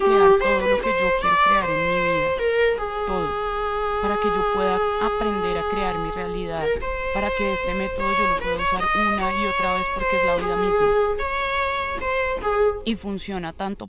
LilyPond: \new Staff \with { instrumentName = "viola" } { \time 4/4 \tempo 4 = 150 g'4 c''8 b'8 c''4 d''4 | c''2 ais'4 gis'4~ | gis'1~ | gis'1~ |
gis'8 ais'8 c''2. | cis''4 b'8 cis''8 dis''4 cis''4~ | cis''4 c''4 gis'2 | cis''2 c''4 gis'4 | }